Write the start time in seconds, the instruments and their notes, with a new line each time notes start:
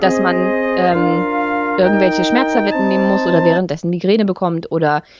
0.00 tuba C4, trombone G#4, horn C5, trumpet D#5
0.90 tuba D4, trombone F4, horn A#4, trumpet F5
1.82 trombone D#4, tuba D#4, trumpet G5
2.71 tuba C4, horn C5, trumpet A5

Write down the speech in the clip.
dass man ähm, irgendwelche Schmerztabletten nehmen muss oder währenddessen Migräne bekommt oder